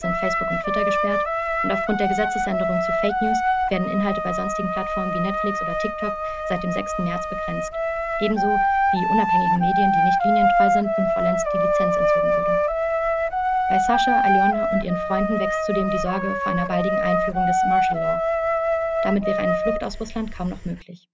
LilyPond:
\new Staff \with { instrumentName = "flute" } { \time 4/4 \tempo 4 = 97 e''4 d''4 e''4 fis''4 | e''4 fis''4 dis''2~ | dis''1~ | dis''8 e''4 g''4 a''4 g''8~ |
g''8 f''4 e''4 d''4.~ | d''8 e''4 fis''4 g''4 e''8 | dis''2 cis''4 dis''4 | fis''4 e''2 dis''4 | }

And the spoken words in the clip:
sind Facebook und Twitter gesperrt und aufgrund der Gesetzesänderung zu Fake News werden Inhalte bei sonstigen Plattformen wie Netflix oder TikTok seit dem 6. März begrenzt. Ebenso wie unabhängigen Medien, die nicht linientreu sind, nun vollends die Lizenz entzogen wurde. Bei Sascha, Aljona und ihren Freunden wächst zudem die Sorge vor einer baldigen Einführung des Martial Law. Damit wäre eine Flucht aus Russland kaum noch möglich.